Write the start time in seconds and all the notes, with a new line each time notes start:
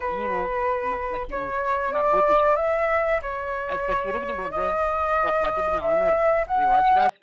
0.00 B4
1.30 C#5
1.92 D5
2.56 E5
3.22 C#5
4.51 D#5
5.81 E5
6.47 F#5